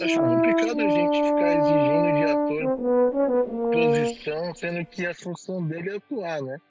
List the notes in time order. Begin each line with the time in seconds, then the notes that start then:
0.00 E4
0.69 D4
2.59 C4
2.78 B3
3.11 C#4
3.27 B3
3.47 A#3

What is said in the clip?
Acho Cara, complicado a gente ficar exigindo de ator posição, sendo que a função dele é atuar, né?